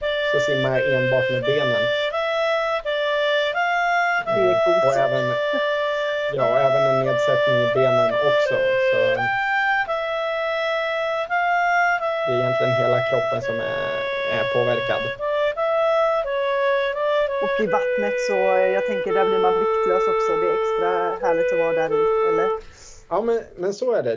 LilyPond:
\new Staff \with { instrumentName = "clarinet" } { \time 4/4 \tempo 4 = 85 d''4 c''4 d''4 e''4 | d''4 f''4 e''4 d''4~ | d''4 e''4 d''4 e''8 d''8 | c''4 g''4 e''2 |
f''4 e''2 cis''4~ | cis''4. d''8 e''4 cis''4 | d''8 cis''8 b'2 a'4~ | a'2 b'4 a'4 | }